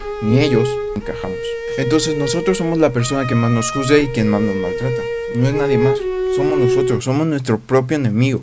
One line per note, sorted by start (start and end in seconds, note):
0.00 1.00 G#4
1.00 2.99 A#4
2.99 3.99 D#5
4.01 5.50 A#4
5.50 6.00 G#4
6.00 7.00 F#4